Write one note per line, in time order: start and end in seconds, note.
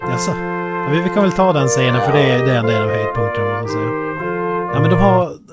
0.00 1.57 F3
0.00 2.09 F4
0.00 1.56 A4
0.00 1.56 C5
1.56 2.08 A#3
1.56 2.60 A#4
1.56 2.08 D5
2.08 2.34 A3
2.08 2.61 G4
2.08 2.60 D#5
2.36 2.61 G3
2.60 3.13 A3
2.60 3.64 F4
2.60 3.12 C5
2.60 2.87 F5
2.87 3.13 D#5
3.13 3.65 A#3
3.13 4.17 A#4
3.13 3.66 D5
3.64 4.17 D#3
3.64 4.16 G4
3.64 4.67 C5
4.18 4.71 F3
4.18 5.22 F4
4.18 4.68 A4
4.67 5.22 A#2
4.67 5.20 A#4
4.67 5.19 D5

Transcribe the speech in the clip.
Jaså? Ja, vi kan väl ta den scenen för det, Ja. är- det är en av höjdpunkterna måste jag säga. Ja men de har,